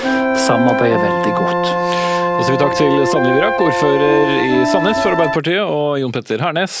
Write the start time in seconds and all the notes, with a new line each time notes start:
0.00 C4 E4 C5 G5
0.88 F3 F4 A5
2.70 F4
3.15 G5
3.59 A5
4.04 E4
4.46 D4 E4 E5
4.94 C#4